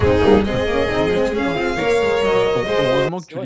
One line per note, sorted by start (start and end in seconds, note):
0.00 0.21 G#3
0.00 0.20 C4
0.00 0.45 D#4
0.00 0.44 G#4
0.20 0.45 G3
0.20 0.42 A#3
0.44 0.65 G#3
0.44 0.68 C4
0.44 1.75 G#4
0.44 1.33 D#5
0.65 0.87 A#3
0.65 0.88 C#4
0.88 1.12 C4
0.88 1.11 D#4
1.12 1.33 G#3
1.12 1.35 C4
1.33 1.55 C#4
1.33 1.54 C#4
1.33 2.23 F5
1.54 1.77 C4
1.54 1.76 F4
1.75 2.01 A#3
1.75 2.66 A#4
1.75 2.64 C#5
2.01 2.22 G#3
2.22 2.66 F#3
2.22 3.09 D#5
2.66 3.09 G#3
2.66 2.88 G#4
2.66 3.09 C5
2.90 3.09 F#4